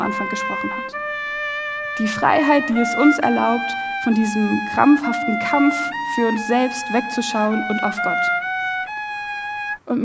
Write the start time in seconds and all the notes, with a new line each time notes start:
0.01 C5
0.92 D5
2.26 D#5
2.74 F5
3.21 G5
4.10 G#5
5.02 F5
5.91 A#5
6.36 G#5
7.50 F#5
7.96 F5
8.40 F#5
8.86 G#5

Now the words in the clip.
Anfang gesprochen hat. Die Freiheit, die es uns erlaubt, von diesem krampfhaften Kampf für uns selbst wegzuschauen und auf Gott. Und